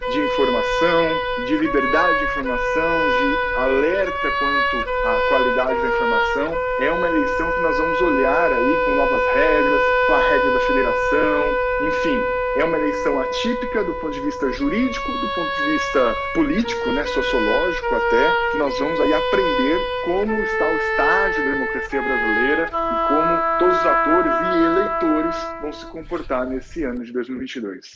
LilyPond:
\new Staff \with { instrumentName = "oboe" } { \time 4/4 \tempo 4 = 74 b'2 cis''4 b'4~ | b'4 cis''4 b'4 ais'4 | b'1~ | b'1~ |
b'2 cis''2~ | cis''8 ais'8 b'4 ais'4 b'4~ | b'4 a'2 gis'4 | e'1 | }